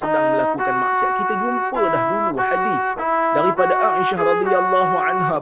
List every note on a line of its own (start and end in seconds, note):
0.02 0.58 D#4
0.58 1.74 F#4
1.74 2.34 E4
2.38 2.97 F#4
2.98 3.57 E4
3.57 4.16 F#4
4.17 4.45 G#4
4.45 5.34 F#4